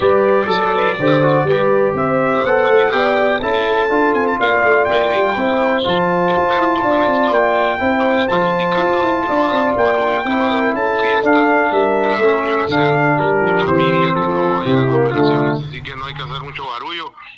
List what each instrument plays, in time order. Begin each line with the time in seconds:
0.00 tuba G3, trombone G4, horn B4, trumpet D5
0.46 tuba F#3, trombone A4, horn A4
0.74 horn B4
0.99 tuba D3, trombone G4, horn C5
1.22 trombone F#4
1.43 tuba G3, trombone G4, horn B4
1.93 tuba C4, horn C5, trumpet E5
2.44 tuba B3, trombone A4, trumpet F#5
2.69 tuba A3
2.91 tuba B3, trombone G4, horn D5, trumpet G5
3.40 tuba C#4, trombone E4, horn A4, trumpet A5
3.89 tuba D4, trombone F4
4.14 tuba C4, trumpet G#5
4.26 trumpet A5
4.38 tuba A#3, horn D5, trumpet F5
4.63 tuba A3
4.84 tuba A#3, trumpet G5
5.14 tuba G3
5.36 tuba C4, trombone E4, horn C5
5.83 tuba F3, trombone F4, trumpet A5
6.36 tuba F4
6.57 tuba E4
6.81 tuba D4, horn D5
7.06 tuba C4
7.30 tuba A#3, trumpet G5
7.78 tuba C4, trombone E4, horn C5
8.28 tuba F3, trombone F4, trumpet A5
8.77 tuba F4
9.02 tuba E4
9.27 tuba D4, horn D5
9.51 tuba C4
9.76 tuba A#3, trumpet G5
10.25 tuba C4, trombone E4, horn C5
10.51 horn A#4
10.73 tuba C#4, horn A4, trumpet A5
11.22 tuba D4, trombone D4, trumpet F5
11.71 tuba G3, horn A#4, trumpet E5
12.17 tuba A3, trombone C#4, horn A4
12.68 tuba D3, trombone D4, trumpet F5
13.15 tuba G3, horn G4, trumpet A#4
13.41 tuba F3
13.66 tuba E3, trombone C4, trumpet C5
14.13 tuba F3, horn F4, trumpet A4
14.62 tuba C3, horn E4, trumpet G4
14.89 trombone A#3
15.09 tuba D3, trombone A3, trumpet F4
15.16 horn D4